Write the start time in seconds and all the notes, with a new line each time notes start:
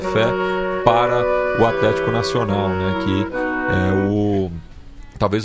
0.00 F#3 F#4 A#4 C#5
0.83 B3 B4 D5
1.65 E3 G4 C#5
2.45 F#3 F#4 A#4
2.89 E4
3.29 B2 D#4 F#4 B4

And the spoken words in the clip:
Fé para o Atlético Nacional, né? Que é o talvez